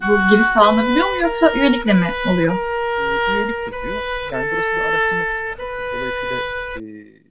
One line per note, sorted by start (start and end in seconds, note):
0.00 0.61 F#4
0.61 1.23 B4
1.23 1.85 A#4
1.85 2.47 B4
2.47 3.71 A#4
3.71 4.32 B4
4.32 5.56 A4
5.58 6.80 B4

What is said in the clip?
Bu giriş sağlanabiliyor mu yoksa üyelikle mi oluyor? e, üyelik de oluyor. Yani burası bir araştırma kütüphanesi. Dolayısıyla e,